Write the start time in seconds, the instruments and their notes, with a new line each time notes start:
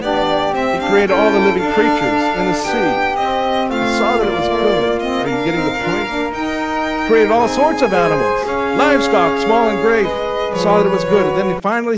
0.00 double bass B3, saxophone D4, flute G4, violin D5
0.52 double bass C4, saxophone C4, violin E5
0.79 saxophone D4, violin F5
1.05 double bass C#4, saxophone E4, flute A4, violin G5
1.57 double bass D4, saxophone D4, violin F5
2.63 double bass B3, flute G4, violin G5
3.15 double bass C4, saxophone C4, violin D#5
3.69 double bass A3, flute F4, violin F5
4.20 saxophone A#3, double bass A#3, violin D5
4.47 saxophone A3
4.76 saxophone A#3
4.99 saxophone C4, violin D#5
5.25 saxophone D4, flute A#4, violin F5
5.52 double bass C4, saxophone D#4
5.79 double bass D4, saxophone F4
6.06 double bass A#3, saxophone D4
6.32 double bass D#4, saxophone D#4, violin G5
7.36 double bass C4, flute G#4, violin G#5
7.88 double bass G#3, saxophone G#4, flute C5
8.44 double bass C#4, flute C#5, violin F5
10.00 double bass G#3, flute B4, violin D#5
10.53 double bass F3, violin C#5
11.06 double bass F#3, saxophone F#4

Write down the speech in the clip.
He created all the living creatures in the sea and saw that it was good. Are you getting the point? Created all sorts of animals, livestock, small and great, saw that it was good. And then he, finally